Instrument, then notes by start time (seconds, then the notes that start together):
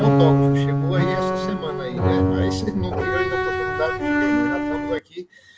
double bass
0.00 C#3
0.98 F#3
1.98 F#2
3.00 F#4
4.00 D4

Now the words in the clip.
autógrafo. Chegou aí essa semana aí, né? Mas não tive ainda a oportunidade de ver, mas já estamos aqui